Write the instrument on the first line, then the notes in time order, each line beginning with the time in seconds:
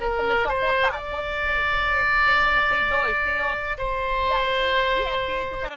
oboe
0.00 A#4
0.48 C5
0.91 D5
3.77 C5